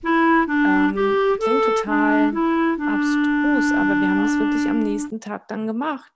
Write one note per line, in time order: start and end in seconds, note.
0.03 0.46 E4
0.46 0.93 D4
0.93 1.38 G4
1.38 1.84 A4
1.86 2.32 D4
2.32 2.77 E4
2.77 5.09 D4